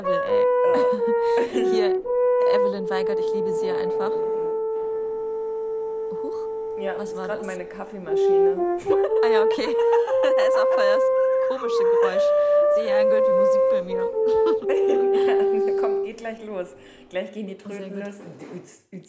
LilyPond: \new Staff \with { instrumentName = "horn" } { \time 4/4 \tempo 4 = 119 cis''8 b'4. ais'4 fis'4 | b'4. a'2~ a'8~ | a'1~ | a'1 |
g'4 f'8 g'8 a'4 ais'4 | c''2. ais'4 | d''4. c''2 ais'8 | a'4 g'2. | }